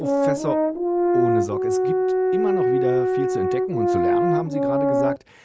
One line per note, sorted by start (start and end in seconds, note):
0.00 0.36 C#4
0.36 0.73 D#4
0.75 1.48 F4
1.48 3.70 F#4
3.70 4.44 F4
4.44 5.16 C#4